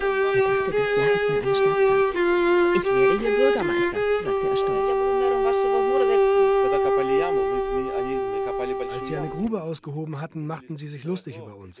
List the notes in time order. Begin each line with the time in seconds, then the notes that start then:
0.00 G4
0.71 G#4
1.43 G4
2.14 F4
2.83 G4
3.23 G#4
3.60 F4
3.93 G#4
4.25 G4